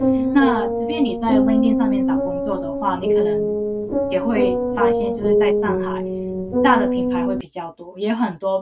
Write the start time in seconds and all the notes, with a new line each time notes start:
0.00 C4
0.40 A#3
1.28 C4
2.14 C#4
3.02 G#3
3.91 C#4
4.36 B3
4.77 A#3
5.23 G#3
5.65 F#3
6.52 B3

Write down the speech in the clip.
嗯、那即便你在 LinkedIn 上面找工作的话，你可能 也会发现，就是在上海大的品牌会比较多，也有很多。